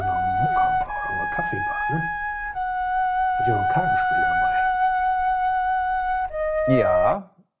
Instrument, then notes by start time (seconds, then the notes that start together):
flute
0.00 F#5
0.87 G#5
2.53 F#5
6.30 D#5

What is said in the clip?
einer Mokka-Bar oder einer Kaffeebar, ne? Hat ja noch ein Kartenspiel dabei. Ja,